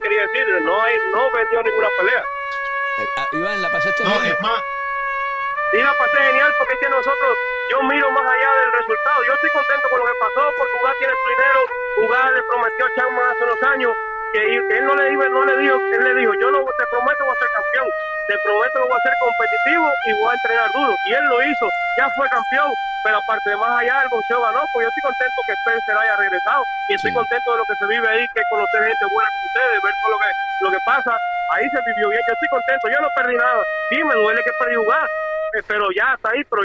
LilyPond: \new Staff \with { instrumentName = "trumpet" } { \time 4/4 \tempo 4 = 54 a'4. b'8 cis''4 d''4 | cis''4 d''4 b'4 a'4 | d''4 b'4 c''8 b'8 a'4~ | a'4 g'2 d''4 |
dis''4 f''4 g''4 f''4 | g''1~ | g''4. f''8 g''2 | f''2 dis''2 | }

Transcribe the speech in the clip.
quería decir, no hay, no vendió ninguna pelea. Eh, ah, Iván, ¿la pasaste No, bien? es más, Sí, la pasé genial porque es que nosotros, yo miro más allá del resultado. Yo estoy contento con lo que pasó porque Ugas tiene su dinero. Ugas le prometió a Chapman hace unos años que, que él no le, dijo, no le dijo, él le dijo, yo no te prometo voy a ser campeón, te prometo que voy a ser competitivo y voy a entrenar duro. Y él lo hizo, ya fue campeón. Pero aparte de más allá, el boxeo ganó, pues yo estoy contento que Spencer haya regresado y estoy contento de lo que se vive ahí, que conocer gente buena como ustedes, ver todo lo que, lo que pasa. Ahí se vivió bien, yo estoy contento, yo no perdí nada. Sí, me duele que perdí jugar, eh, pero ya está ahí, pero